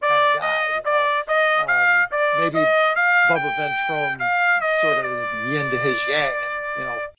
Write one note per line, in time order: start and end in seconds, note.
0.01 0.41 D5
0.41 0.83 D#5
0.84 1.26 D5
1.27 1.67 D#5
1.67 2.09 F5
2.11 2.53 D5
2.54 2.95 D#5
2.95 3.35 F5
3.35 4.18 G5
4.19 4.60 F5
4.60 5.02 D#5
5.02 7.12 D5